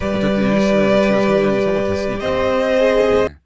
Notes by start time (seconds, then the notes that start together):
0.00 G3 G4 B4 D5
2.20 C4 C5 D#5
2.77 G#4